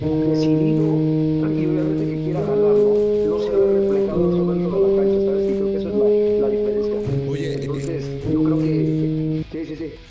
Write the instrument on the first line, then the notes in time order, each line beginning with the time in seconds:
tuba
0.00 D#3
2.35 G#3
3.50 G3
4.13 F3
4.71 G3
5.88 G#3
7.06 C#3
8.25 D#3